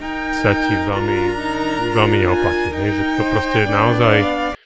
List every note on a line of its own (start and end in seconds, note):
0.00 0.91 D#4
0.00 0.92 D#4
0.00 3.17 A#4
0.00 0.91 G5
0.92 2.71 D4
0.92 1.37 F4
0.92 2.28 A#5
1.37 1.80 D#4
1.80 2.71 F4
2.28 2.72 G#5
2.71 3.62 D#4
2.71 4.09 G5
3.17 3.62 C5
3.62 4.53 B3
3.62 4.53 D4
3.62 4.55 D5
4.09 4.55 F5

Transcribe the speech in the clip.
sa ti veľmi, veľmi neoplatí. Hej, že to proste naozaj